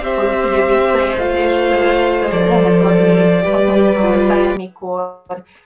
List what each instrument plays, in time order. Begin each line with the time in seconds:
0.00 cello C4, viola G4, violin C5 E5
1.17 cello A3, viola F4, violin F5
2.30 cello F3, viola A4, violin D5
3.41 cello G3, viola G4, violin B4
4.01 viola F4